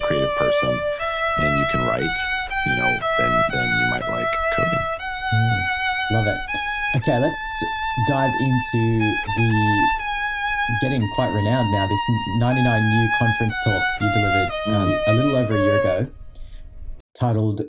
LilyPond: \new Staff \with { instrumentName = "violin" } { \time 4/4 \tempo 4 = 120 d''2 e''2 | fis''4 g''4 e''4 fis''4 | e''2 fis''2~ | fis''4 gis''4 a''2~ |
a''2 gis''8 a''16 gis''16 a''4 | gis''2 ais''2~ | ais''4 gis''2 fis''4 | f''4 dis''2 cis''4 | }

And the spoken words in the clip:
creative person and you can write, you know, then then you might like coding. Mm, love it. Okay, let's dive into the getting quite renowned now. This 99U conference talk you delivered uh, Mm. a little over a year ago, titled